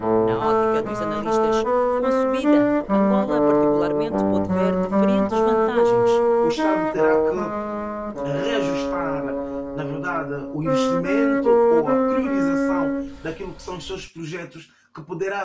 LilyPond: \new Staff \with { instrumentName = "bassoon" } { \time 4/4 \tempo 4 = 147 a,4 a4 gis4 a4 | b4 c'4 d'4 g4 | d2 g,4 fis4 | g4 a4 ais2 |
dis'4 dis4 gis2 | cis1~ | cis2 c'4 cis'4 | ais4 c'4 cis'2 | }